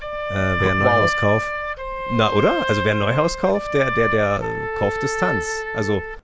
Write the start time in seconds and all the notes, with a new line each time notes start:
0.00 D5
1.77 C5
3.53 D5
4.40 A4